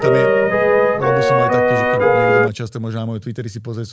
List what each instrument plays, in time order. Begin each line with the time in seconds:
0.00 tuba G3, trombone A#4, horn C#5, trumpet D#5
0.48 tuba G#3, trombone G#4, horn B4
1.00 tuba A#3, trombone F#4, horn C#5, trumpet C#5
1.47 tuba B3, horn B4, trumpet D#5
1.99 tuba A#3, trombone G#4, trumpet F5
2.26 tuba G#3